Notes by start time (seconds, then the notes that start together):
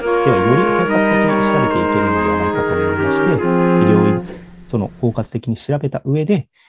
0.00 A#3 F4 A#4 C#5
0.44 G#3
0.84 G3 D#4 D#5
1.28 C#5
1.69 G#3 C5
2.14 G#4
2.53 D#3 A#4
2.96 C#4 G4
3.37 F3 C4 F4 G#4